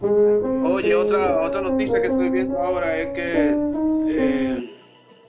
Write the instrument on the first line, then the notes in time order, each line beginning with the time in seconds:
tuba
0.02 G#3
0.43 C4
0.81 G#3
1.25 C#4
1.66 C4
1.88 A#3
2.07 C4
2.48 C#4
3.34 D4
3.73 D#4
4.17 C4